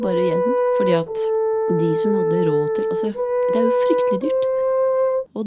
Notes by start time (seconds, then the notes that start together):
0.00 B4
1.06 A4
3.14 B4
4.21 C5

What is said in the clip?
bare igjen. Fordi at de som hadde råd til Altså, det er jo fryktelig dyrt å